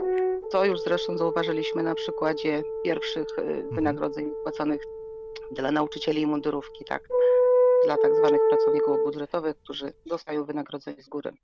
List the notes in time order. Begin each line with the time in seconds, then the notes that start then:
0.00 F#4
0.42 A4
7.10 B4
7.93 A4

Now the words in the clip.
Co już zresztą zauważyliśmy na przykładzie pierwszych e, wynagrodzeń wypłaconych dla nauczycieli i mundurówki, tak. Dla tak zwanych pracowników budżetowych, którzy dostają wynagrodzenie z góry.